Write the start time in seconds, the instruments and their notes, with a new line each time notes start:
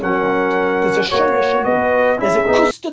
0.00 tuba F#3, trombone C#4, horn A#4, trumpet F#5
1.08 tuba A#3, trombone F#4, horn C#5, trumpet C#5
1.64 tuba B3, horn B4, trumpet D#5
2.17 tuba C#4, trombone E4, horn G#4, trumpet E5
2.46 tuba B3, trombone D#4